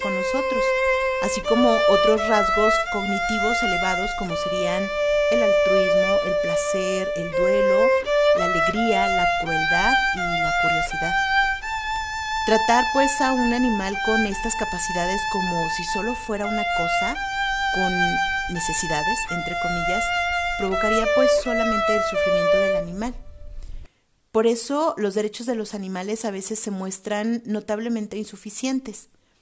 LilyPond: \new Staff \with { instrumentName = "violin" } { \time 4/4 \tempo 4 = 84 c''2 d''4 e''4 | f''2 d''2~ | d''2~ d''16 c''4 d''8 e''16~ | e''16 f''4 g''4 f''4 g''8.~ |
g''16 a''2.~ a''16 g''8 | a''2. f''4 | g''2 a''4 f''4~ | f''4 e''8 d''8 e''4 d''4 | }